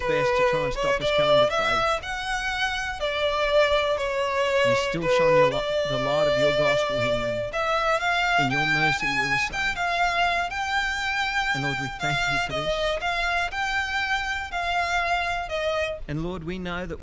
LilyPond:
\new Staff \with { instrumentName = "violin" } { \time 4/4 \tempo 4 = 120 b'4. cis''8 d''4 e''4 | fis''2 d''2 | cis''2 b'4 d''4~ | d''2. e''4 |
f''4 g''4 gis''4 g''8 f''8~ | f''4 g''2. | f''4 dis''4 f''4 g''4~ | g''4 f''2 dis''4 | }